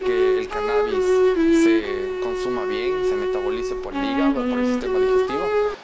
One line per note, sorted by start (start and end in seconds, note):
0.01 0.47 F#4
0.50 0.91 G#4
0.91 1.35 F#4
1.35 1.81 E4
1.85 3.91 F#4
3.91 4.34 C#4
4.34 4.80 B3
4.84 5.28 F#4
5.28 5.74 G#4